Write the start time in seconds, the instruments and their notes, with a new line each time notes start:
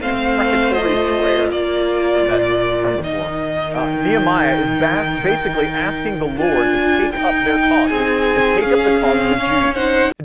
0.00 cello A3, viola C4, violin C5 F5
0.73 viola F4, violin D#5
1.49 cello A#3, violin A#4 D5
2.27 cello A#2
2.98 cello D#3, viola D#4, violin D#5
3.74 violin G5
6.36 cello D4, viola F4, violin G#5
7.11 viola D#4, cello D#4, violin G5
7.86 cello C4, violin G#4 G#5
8.60 cello C#4, viola C#4, violin F5
9.01 viola C4
9.38 viola C#4, violin C#5
9.74 viola D#4, violin C5 F#5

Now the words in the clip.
an imprecatory prayer. Maybe you've heard that term before. Uh, Nehemiah is bas- basically asking the Lord to take up their cause, to, to take up the cause of the Jews, to